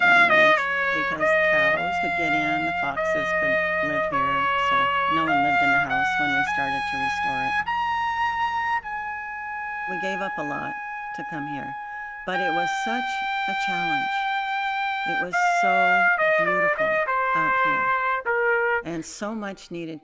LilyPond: \new Staff \with { instrumentName = "trumpet" } { \time 4/4 \tempo 4 = 102 f''8 dis''8 cis''4 dis''4 f''4~ | f''4 dis''2 cis''4~ | cis''4 f''4 fis''4 gis''4~ | gis''4 ais''2 gis''4~ |
gis''1~ | gis''4 g''2.~ | g''2 f''4. dis''8 | d''8 dis''8 c''2 ais'4 | }